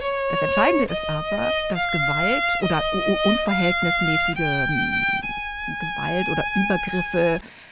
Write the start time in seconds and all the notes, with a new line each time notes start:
0.00 C#5
0.89 D#5
1.74 F5
2.61 D#5
3.47 F5
4.35 G5
5.22 G#5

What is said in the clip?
Das Entscheidende ist aber, dass Gewalt oder unverhältnismäßige hm, Gewalt oder Übergriffe